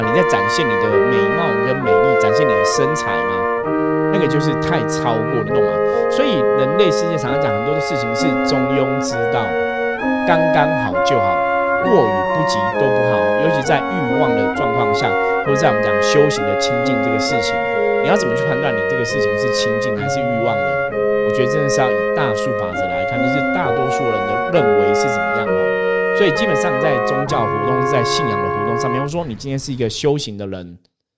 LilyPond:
<<
  \new Staff \with { instrumentName = "trumpet" } { \time 4/4 \tempo 4 = 66 d''4 dis''4 f''8 dis''8 d''4 | dis''1 | f''2 fis''4 gis''4 | f''4 ais''4 gis''4 fis''4 |
f''4 dis''4 f''2 | dis''2 f''4 dis''4~ | dis''4 f''4 fis''4 f''4 | dis''2 cis''2 | }
  \new Staff \with { instrumentName = "horn" } { \time 4/4 ais'2 c''4 ais'4~ | ais'2 c''2 | cis''2. dis''4 | cis''2 c''4 ais'4 |
gis'8 ais'8 c''4 cis''2~ | cis''4 c''4 cis''4 c''4~ | c''4 cis''2.~ | cis''4 c''4 gis'2 | }
  \new Staff \with { instrumentName = "trombone" } { \time 4/4 f'4 g'4 f'2 | g'2 gis'2~ | gis'2 ais'4 dis'4 | f'4 fis'8 f'8 dis'4 cis'8 dis'8 |
f'8 fis'8 gis'2 ais'4~ | ais'4 gis'2.~ | gis'2 fis'4 gis'4 | ais'4 gis'8 fis'8 f'2 | }
  \new Staff \with { instrumentName = "tuba" } { \time 4/4 ais4 g4 a4 ais4 | dis2 gis8 ais8 gis4 | cis'4 c'4 ais4 c'4 | cis'4 fis4 gis4 ais8 c'8 |
cis'4 gis4 cis'8 c'8 ais8 gis8 | fis4 gis4 cis4 gis4~ | gis4 cis'8 c'8 ais4 gis4 | fis4 gis4 cis2 | }
>>